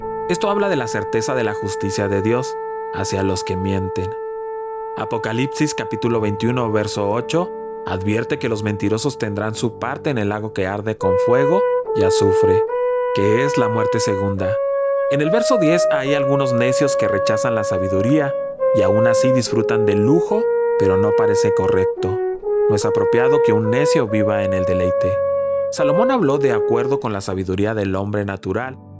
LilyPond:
\new Staff \with { instrumentName = "horn" } { \time 4/4 \tempo 4 = 71 a'1~ | a'1~ | a'1~ | a'4 b'4 a'4 b'4~ |
b'4 cis''4 dis''4 cis''4~ | cis''2 c''4 gis'4 | ais'2 fis'8 gis'8 ais'4 | b'8 cis''2 c''8 gis'4 | }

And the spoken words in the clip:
Esto habla de la certeza de la justicia de Dios hacia los que mienten. Apocalipsis capítulo 21 verso 8 advierte que los mentirosos tendrán su parte en el lago que arde con fuego y azufre, que es la muerte segunda. En el verso 10 hay algunos necios que rechazan la sabiduría y aún así disfrutan del lujo, pero no parece correcto. No es apropiado que un necio viva en el deleite. Salomón habló de acuerdo con la sabiduría del hombre natural.